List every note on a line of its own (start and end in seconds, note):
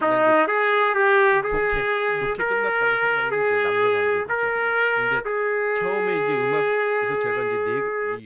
0.01 0.47 D#4
0.47 0.94 G#4
0.94 1.42 G4
1.43 2.38 G#4
2.38 3.31 A#4
3.31 4.26 G#4
4.29 5.24 A#4
5.25 8.20 G#4